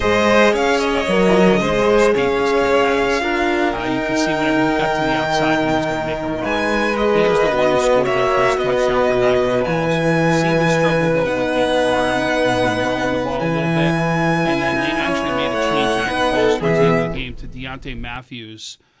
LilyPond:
<<
  \new Staff \with { instrumentName = "violin" } { \time 4/4 \tempo 4 = 112 dis''4 f''8 dis''2~ dis''8 | f''2. g''4~ | g''1 | gis''4 dis''2 e''4 |
dis''2 gis''2~ | gis''4 fis''2.~ | fis''4 gis''2.~ | gis''4 fis''2 e''4 | }
  \new Staff \with { instrumentName = "violin" } { \time 4/4 c''4 cis''2 c''4 | cis''2 ais'2~ | ais'1 | b'2. cis''4 |
b'1~ | b'1~ | b'1 | cis''2 b'8 a'8 gis'4 | }
  \new Staff \with { instrumentName = "horn" } { \time 4/4 gis'2 ais'4 gis'4~ | gis'2 f'4 dis'4~ | dis'1~ | dis'4 gis'4 fis'2~ |
fis'2 e'2~ | e'4 dis'2.~ | dis'4 e'2.~ | e'2 dis'4 b4 | }
  \new Staff \with { instrumentName = "cello" } { \time 4/4 gis4 cis'4 fis4 gis4 | cis'2 d'4 dis'4~ | dis'4 dis2. | gis4. ais8 b4 ais4 |
b4 b,4 e2~ | e4 b2.~ | b4 e2 e'8 dis'8 | cis'8 b8 a4 b4 e4 | }
>>